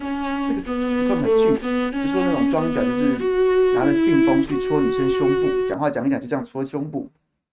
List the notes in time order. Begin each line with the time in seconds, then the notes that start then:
0.00 C#4
0.66 B3
1.24 A3
1.62 B3
1.92 C#4
2.56 B3
3.19 F#4
3.81 E4
4.50 F#4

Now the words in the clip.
这个。指控的很具体啊，就说那种装脚，就是拿着信封去戳女生胸部，讲话讲一讲就这样戳胸部，